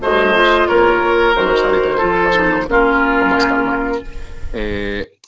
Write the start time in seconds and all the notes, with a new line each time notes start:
0.00 A3 F#4 C5 D#5
0.34 F4
0.67 A#3 A#4 C#5
1.34 D#3 F#4 C5
1.97 F3 F4 A4
2.33 D#4
2.67 A#3 C#4 F4 A#4